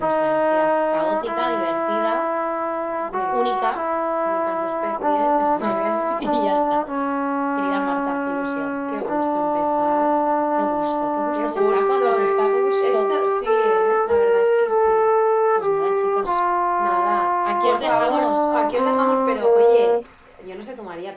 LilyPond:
\new Staff \with { instrumentName = "trombone" } { \time 4/4 \tempo 4 = 96 dis'2 e'2~ | e'4 fis'4 e'2 | d'4 e'4 d'4 cis'4~ | cis'2~ cis'8 d'4.~ |
d'2~ d'8 g'4.~ | g'4. a'4 ais'4 a'8~ | a'4 g'4 f'2~ | f'8 dis'8 d'4 c'4 ais4 | }